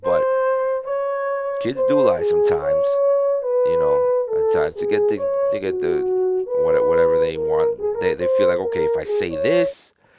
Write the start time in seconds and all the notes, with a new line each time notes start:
0.02 C5
0.84 C#5
1.75 C5
2.18 G#4
2.59 C#5
3.42 B4
4.28 A4
4.75 G#4
5.16 C#5
5.65 F#4
6.46 B4
7.34 A#4
7.79 G#4
7.94 A#4
8.19 C5
8.61 A#4
9.05 G#4
9.29 C#5